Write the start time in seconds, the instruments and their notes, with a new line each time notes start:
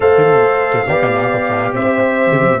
0.00 tuba A3, trombone A4, horn C5, trumpet F5
0.86 tuba B3, trombone G4, horn D5
1.72 tuba C4, horn C5, trumpet E5